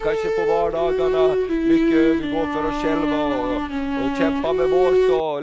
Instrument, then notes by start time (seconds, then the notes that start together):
viola
0.00 A4
0.76 F#4
1.48 E4
2.22 D4
3.70 C#4
4.45 F#4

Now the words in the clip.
Kanske på vardagarna, mycket vi går för oss själva och, och kämpar med vårt och